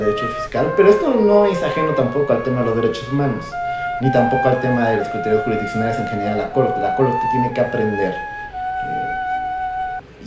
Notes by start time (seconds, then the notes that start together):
0.00 D#5
0.54 C5
1.03 A#4
1.52 C5
2.01 C#5
3.51 F5
4.01 G5
4.51 G#5
4.99 F5
6.49 F#5
6.99 A5
7.50 G#5
8.50 F#5